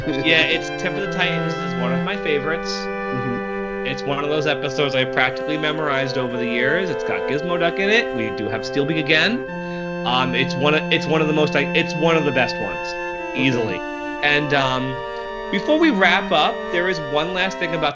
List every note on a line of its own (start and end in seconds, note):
0.00 0.50 C3
0.00 0.52 E4
0.00 2.10 C5
0.00 1.03 G5
0.52 1.05 D3
0.52 1.04 F4
1.03 1.57 E3
1.03 6.30 G4
1.03 2.08 E5
1.57 2.07 F3
2.07 4.18 G3
2.07 4.20 B4
2.07 4.21 D5
4.19 5.25 C3
4.19 13.68 C5
4.19 9.47 E5
5.28 5.78 C4
5.78 6.30 B3
6.31 6.84 A3
6.31 7.38 A4
6.85 7.36 B3
7.36 8.41 C4
7.36 9.49 G4
8.43 9.46 C3
9.46 12.62 F3
9.46 14.73 F4
9.46 14.73 A5
12.63 13.16 F4
13.17 13.68 E4
13.68 14.21 D4
13.68 15.78 D5
14.21 14.74 C4
14.73 15.28 A#3
14.73 17.89 G4
14.73 17.89 A#5
15.28 15.81 A3
15.78 16.33 G3
15.78 16.30 D#5
16.33 16.82 A3
16.33 17.38 D5
16.82 17.35 A#3
17.38 17.89 C4
17.38 17.89 E5